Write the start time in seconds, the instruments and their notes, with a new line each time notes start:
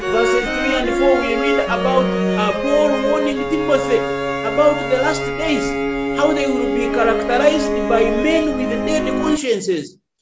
0.00 cello A#3, viola F#4, violin C#5 F#5
0.43 cello C4, viola D#4, violin D#5
0.82 cello C#4, viola F4, violin C#5 F5
1.25 viola G#4
1.66 cello F#3, viola A#4, violin D#5
2.51 cello G#3, viola G#4, violin C5
3.34 cello C#3, violin C#5 F5
4.99 viola C#4, violin G#4
6.86 cello G#3, violin D#5
8.52 cello G#2, viola C4
8.97 violin F#4